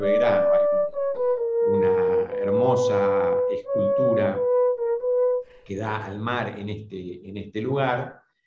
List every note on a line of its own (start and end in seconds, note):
0.00 0.91 D5
0.92 1.15 C#5
1.15 1.37 B4
1.37 2.28 A#4
2.29 3.65 B4
3.65 4.33 C#5
4.33 4.77 B4
4.77 5.00 A#4
5.00 5.45 B4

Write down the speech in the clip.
Belgrano. Una hermosa escultura que da al mar en este, en este lugar